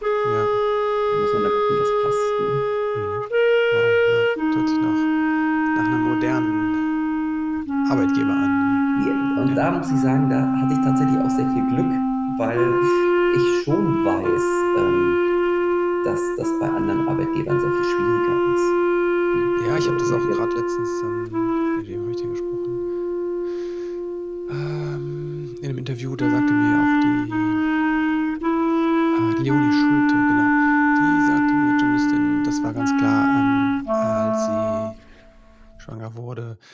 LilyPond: \new Staff \with { instrumentName = "clarinet" } { \time 4/4 \tempo 4 = 55 gis'2. ais'4 | dis'2. cis'4~ | cis'4 c'2~ c'8 f'8~ | f'8 e'8 f'2 e'4 |
f'2.~ f'8 e'8 | f'1 | d'4 dis'4 e'4 d'4~ | d'2 cis'4 a4 | }